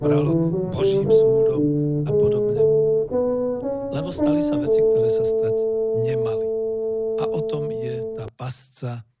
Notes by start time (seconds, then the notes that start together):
0.01 D3
0.26 E3
0.51 F#3
0.78 G3
1.06 A3
1.54 D3
2.07 G#3
2.55 A3
3.11 B3
3.61 C#4
4.18 D4
4.64 A3